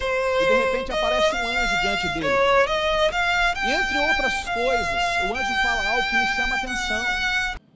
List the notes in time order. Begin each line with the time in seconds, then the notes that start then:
0.00 C5
0.90 D#5
1.32 F5
2.22 C#5
2.66 D#5
3.11 F5
3.55 G5
4.46 F5
5.34 G5
6.66 F#5